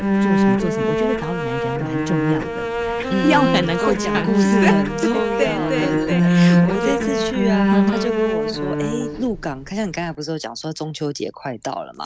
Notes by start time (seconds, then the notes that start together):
0.00 G3
0.58 A3
1.19 A#3
1.79 D#3
2.42 A#3
3.03 C4
3.63 A#3
3.96 G#3
4.24 G3
4.86 A#3
5.46 D#3
6.09 F3
6.70 A#3
7.03 A3
7.34 G3
7.94 A3
8.53 D3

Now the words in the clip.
做什么做什么？我觉得导览的人蛮重要的，嗯、要很能够讲故事很重要。对对对，我这次去啊，嗯、他就跟我说：“哎，鹿港，像你刚才不是有讲说中秋节快到了嘛？